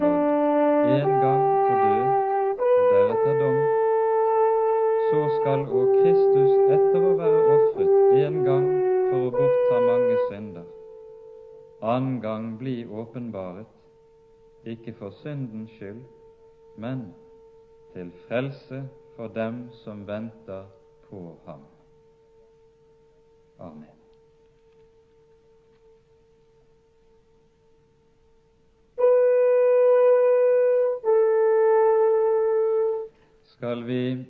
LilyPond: \new Staff \with { instrumentName = "horn" } { \time 4/4 \tempo 4 = 58 d'4 g'4. b'8 a'4~ | a'4. g'4. a'8 g'8 | fis'4 b'4 a'2~ | a'1~ |
a'1~ | a'1~ | a'1 | b'2 a'2 | }